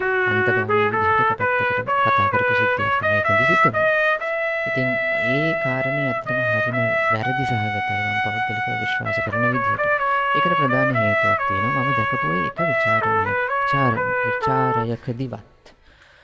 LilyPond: \new Staff \with { instrumentName = "trumpet" } { \time 4/4 \tempo 4 = 129 fis'4. gis'8 a'4 b'4 | cis''4 b'4 cis''8 dis''8 e''4 | dis''4 e''2.~ | e''4. dis''4 e''4 fis''8~ |
fis''2.~ fis''8 e''8 | d''8 cis''8 d''8 cis''4. d''8 e''8~ | e''8 cis''2~ cis''8 e''4 | a'8 b'8 cis''4 b'4 a'4 | }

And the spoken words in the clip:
අන්තගාමී විදිහට එක පැත්තකට කතා කරපු සිද්ධියක් තමයි එතෙන්දි සිද්ධ වුණේ. ඉතින් ඒ කාරණේ ඇත්තටම හරිම වැරදි සහගතයි. මම පෞද්ගලිකව විශ්වාස කරන විදිහට. ඒකට ප්‍රධාන හේතුවක් තියෙනවා. මම දැකපු එක ਵਿਚාරණයක් විචාර විචාරයකදීවත්